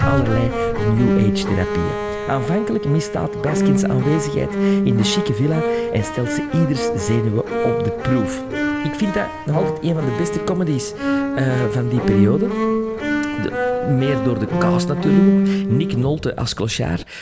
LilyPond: \new Staff \with { instrumentName = "double bass" } { \time 4/4 \tempo 4 = 120 cis'8 c'8 ais8 gis8 g4 gis4~ | gis2. g4 | gis4 g4 gis4 ais4 | dis'8 d'8 c'8 ais8 gis4 ais4 |
c'4 d'4 dis'4 dis4 | gis2 cis'4 gis4 | g4 a4 d'4 b4 | c'4 f4 g2 | }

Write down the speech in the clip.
allerlei New Age therapieën. Aanvankelijk misstaat Baskins aanwezigheid in de chique villa en stelt ze ieders zenuwen op de proef. Ik vind dat nog altijd een van de beste comedies eh, van die periode. Meer door de cast natuurlijk ook. Nick Nolte als clochard,